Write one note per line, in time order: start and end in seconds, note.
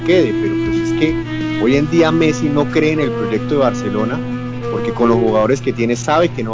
0.00 1.25 E4
1.25 1.66 D#4
1.66 2.92 B3
2.95 3.36 A#3
3.36 4.61 B3
4.61 4.99 A#3
4.99 5.41 F#3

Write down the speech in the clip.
quede, pero pues es que hoy en día Messi no cree en el proyecto de Barcelona, porque con los jugadores que tiene sabe que no